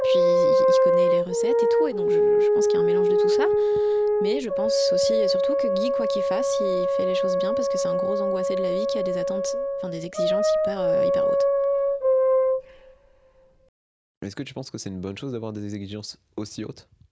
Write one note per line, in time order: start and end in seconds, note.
0.00 1.26 C5
1.28 1.91 A#4
1.91 4.44 G#4
4.47 10.14 C#5
10.14 10.76 D#5
10.76 12.01 C#5
12.01 12.64 C5